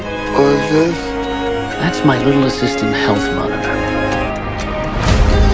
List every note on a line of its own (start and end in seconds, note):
0.00 0.86 G#3
0.00 0.85 D#4
0.00 0.88 B4
0.00 0.89 G#5
0.85 1.72 A#3
0.85 1.70 C#4
0.85 1.72 A#4
0.85 2.58 F#5
1.70 2.58 C4
1.70 2.56 D#4
1.70 4.29 G#4
2.58 3.44 C#4
2.58 3.46 C#4
2.58 2.98 F5
2.98 3.41 F#5
3.46 4.30 C4
3.46 4.30 D#4
3.46 4.30 G#5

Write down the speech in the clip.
is this? That's my little assistant health monitor.